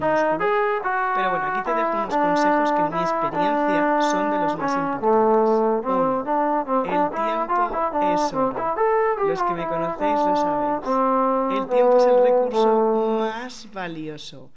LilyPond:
\new Staff \with { instrumentName = "trombone" } { \time 4/4 \tempo 4 = 144 dis'4 gis'4 fis'2 | e'4 d'2 e'4 | d'2. cis'4 | a2 c'4 d'4 |
c'8 d'8 e'4 f'8 e'8 d'4 | c'8 e'8 a'4 g'8 f'8 e'4 | d'2 c'2 | b2 a2 | }